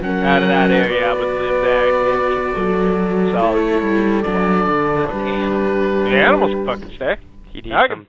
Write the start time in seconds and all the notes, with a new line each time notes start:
0.00 F#3 C#4 A#4 F#5
0.85 B3 F#4 B4 D5
2.53 F#3 A4
3.39 A3 E4 C#5
3.82 G3
4.22 F#3 D4 D5
4.67 D3
5.09 G3 G4 B4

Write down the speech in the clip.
out of that area. I would live there in seclusion, solitude, peace, and quiet. What- the animals. The animals can fucking stay. He'd eat I can them.